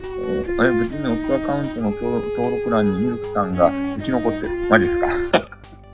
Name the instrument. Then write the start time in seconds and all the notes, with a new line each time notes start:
viola
0.00 F#4
0.45 F4
0.89 D#4
1.79 G#4
3.53 C#4
3.99 D#4
4.45 F4